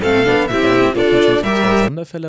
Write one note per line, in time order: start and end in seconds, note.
0.00 0.26 A3
0.00 0.24 C4
0.00 0.47 A4
0.00 0.47 F5
0.24 0.49 B3
0.24 0.47 D4
0.47 0.96 C4
0.47 0.92 E4
0.47 0.96 G4
0.47 0.94 E5
0.92 1.42 D4
0.92 1.39 F4
0.92 1.42 A4
0.92 1.43 D5
1.43 1.88 G3
1.43 1.88 G4
1.43 1.88 A#4
1.43 1.88 E5